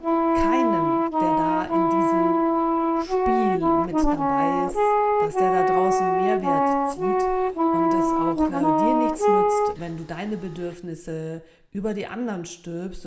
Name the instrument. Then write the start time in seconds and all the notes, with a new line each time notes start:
saxophone
0.00 E4
1.09 D#4
1.65 E4
3.05 F#4
3.58 E4
3.91 D#4
4.02 D4
4.15 C#4
4.73 G#4
5.30 F#4
6.39 C#4
6.96 F#4
7.53 E4
8.34 D#4
8.50 C#4
8.60 D#4
9.18 G#4